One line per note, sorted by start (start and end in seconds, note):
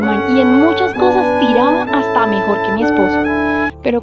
0.00 0.92 C#4
0.00 0.95 C#4
0.00 0.95 A4
0.00 0.93 F#5
0.93 1.86 B3
0.93 1.86 D4
0.93 1.86 B4
0.93 1.86 G#5
1.86 2.78 C#4
1.86 2.79 E4
1.86 3.70 A4
1.86 2.78 A5
2.78 3.70 D4
2.78 3.25 D4
2.78 3.24 F#5
3.24 3.70 E4
3.24 3.70 G#5